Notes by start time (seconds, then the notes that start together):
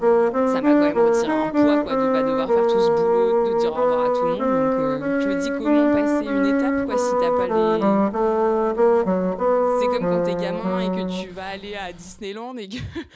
0.00 A#3
0.32 C4
0.61 D4
0.93 A#3
1.26 D#4
1.52 D4
1.89 C4
2.47 A#3
3.74 B3
4.38 C4
4.99 C#4
5.63 D4
6.24 C#4
6.89 B3
7.48 A3
7.79 G3
8.12 A3
8.76 A#3
9.04 F#3
9.37 B3
9.99 F3
10.62 F#3